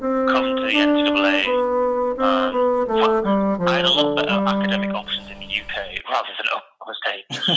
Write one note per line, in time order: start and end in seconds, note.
0.00 0.71 C4
0.71 1.43 D4
1.44 2.15 B3
2.17 2.51 C4
2.51 2.86 B3
2.87 3.22 A3
3.23 3.58 G3
3.58 3.93 F3
3.93 4.27 D3
4.27 4.99 G3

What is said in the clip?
come to the NCAA. Um, well, I had a lot better academic options in the UK rather than Oklahoma State.